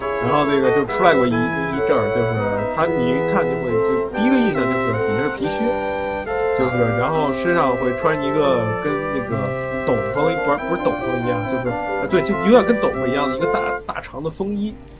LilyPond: <<
  \new Staff \with { instrumentName = "trumpet" } { \time 4/4 \tempo 4 = 139 cis''4. dis''8 e''4 gis''4 | fis''2 e''2~ | e''4. g''4 e''4 fis''8~ | fis''8 g''2 f''4.~ |
f''8 e''2. d''8~ | d''4. e''2 f''8~ | f''8 g''2~ g''8 f''4 | e''4 d''4 e''4 f''4 | }
  \new Staff \with { instrumentName = "horn" } { \time 4/4 gis'4 a'4 b'4 a'8 gis'8 | cis''4. b'4 gis'4.~ | gis'8 a'4 g'2 a'8~ | a'8 b'2 c''4 d''8~ |
d''8 c''2.~ c''8~ | c''8 b'4 c''2~ c''8~ | c''8 ais'8 c''16 d''16 c''8 b'8 c''8 d''8 b'8 | g'8 a'8 b'4 c''2 | }
  \new Staff \with { instrumentName = "trombone" } { \time 4/4 e'4. fis'8 b4 e'4~ | e'4. dis'4 b4.~ | b8 c'4 d'4 c'4.~ | c'8 d'2 a'4 g'8~ |
g'2~ g'8 a'4.~ | a'8 g'2. c'8 | d'8 e'8 f'8 g'8 f'8 e'8 d'4 | e'8 f'8 g'2 f'4 | }
  \new Staff \with { instrumentName = "tuba" } { \time 4/4 cis'8 b8 a4 gis8 fis8 e4 | a4. b4 e4.~ | e8 a4 b4 c'4 a8~ | a8 g2 a4 b8~ |
b8 c'4. b8 a8 g8 f8~ | f8 g4 c4 c'8 ais8 a8 | ais8 c'8 d'8 e'8 d'8 c'8 b8 g8 | c'4 f8 g8 c'4 a4 | }
>>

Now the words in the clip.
然后那个就出来过一一一阵儿，就是他你一看就会就第一个印象就是底下是皮靴，就是然后身上会穿一个跟那个斗篷不是不是斗篷一样，就是啊对，就有点跟斗篷一样的一个大大长的风衣，